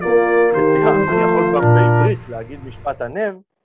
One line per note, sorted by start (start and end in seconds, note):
0.00 0.79 A#3
0.00 0.52 A#3
0.00 0.52 F4
0.00 0.52 D5
0.52 1.04 D#3
0.52 1.05 G4
0.52 1.58 C5
0.79 0.92 A3
0.92 1.06 G3
1.07 1.61 F3
1.07 1.59 A3
1.07 2.11 F4
1.58 2.13 A#2
1.58 2.11 D4
1.58 2.10 A#4